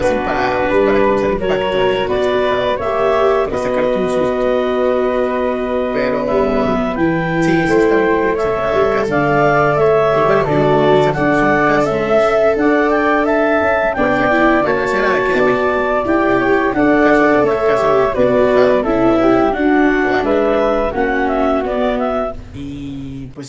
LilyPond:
<<
  \new Staff \with { instrumentName = "clarinet" } { \time 4/4 \tempo 4 = 86 b'2 cis''4 d''4 | e''4 dis''2.~ | dis''4 e''4 g''2 | e''4 f''4 e''4 d''4 |
fis''4 e''4 fis''8 g''8 a''4 | g''4 a''2 g''4 | fis''4 e''4 d''4 e''4 | fis''4 e''4 fis''8 e''8 d''8 e''8 | }
  \new Staff \with { instrumentName = "flute" } { \time 4/4 fis'4 b'4 ais'4 b'4 | cis''4 b'2.~ | b'2. c''4 | cis''4 d''4 cis''4 a'4 |
d''4 e''4 d''4 e''4 | d''4 cis''4 d''4. cis''8 | d''4 cis''4 b'4 a'8 g'8 | fis'4 b'4 fis'2 | }
  \new Staff \with { instrumentName = "viola" } { \time 4/4 d'2 fis'2 | g'4 fis'2.~ | fis'4 b4 e'2 | a'2~ a'8 g'8 fis'4 |
a'1 | d'8 e'8 fis'2 g'4 | a'4. g'8 fis'4 e'4 | d'2 cis'4 b4 | }
  \new Staff \with { instrumentName = "tuba" } { \time 4/4 b4 g4 fis4 b4 | ais4 b2.~ | b4 g8 fis8 e4 a4~ | a8 g8 d4 a4 d4 |
d'4 cis'4 d'4. cis'8 | b4 ais4 b4 e'4 | d'4 a4 b4 cis'4 | d'4 gis4 ais4 b4 | }
>>